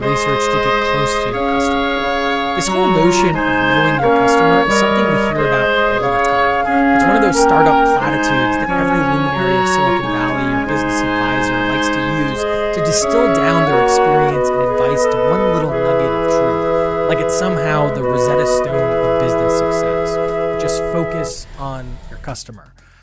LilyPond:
<<
  \new Staff \with { instrumentName = "flute" } { \time 4/4 \tempo 4 = 90 dis''2 f''2 | ais''4 gis''4 f''4 dis''4~ | dis''4 f''2 g''4 | gis''2 ais''4 gis''4~ |
gis''2~ gis''8 dis''4 e''8~ | e''8 fis''4 dis''2 e''8~ | e''2. dis''4 | e''1 | }
  \new Staff \with { instrumentName = "oboe" } { \time 4/4 c''2 cis''2~ | cis''4 c''4 cis''2 | c''4 cis''4 gis'4 ais'4 | c''4 cis''2. |
c''2.~ c''8 cis''8~ | cis''4. b'2~ b'8~ | b'1~ | b'1 | }
  \new Staff \with { instrumentName = "clarinet" } { \time 4/4 gis'1 | fis'8 f'8 dis'4 cis'4 ais'4 | gis'2 cis'2 | dis'4 cis'4 fis'8. f'16 dis'8 cis'8 |
dis'2~ dis'8 gis'4.~ | gis'8 fis'4. gis'8 a'4 gis'8~ | gis'2. fis'4 | gis'1 | }
  \new Staff \with { instrumentName = "bassoon" } { \time 4/4 gis2 cis'4 cis4 | fis4 gis4 ais4 g4 | gis4 cis4 cis'8 c'8 ais4 | gis4 f4 fis4 gis4~ |
gis2.~ gis8 cis'8~ | cis'8 ais4 b2 e8~ | e2~ e8 gis8 b4 | e1 | }
>>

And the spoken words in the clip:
research to get close to your customer. This whole notion of knowing your customer is something we hear about all the time. It's one of those startup platitudes that every luminary of Silicon Valley or business advisor likes to use to distill down their experience and advice to one little nugget of truth, like it's somehow the Rosetta Stone of business success. Just focus on your customer.